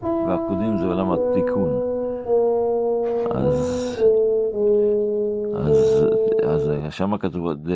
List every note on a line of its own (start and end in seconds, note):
0.02 1.13 E4
1.13 2.25 B3
2.25 3.39 A#3
3.40 3.96 B3
3.97 4.52 A3
4.52 5.64 G#3
5.64 6.78 A3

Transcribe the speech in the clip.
והעקודים זה עולם התיקון. אז, אז, אז שם כתוב,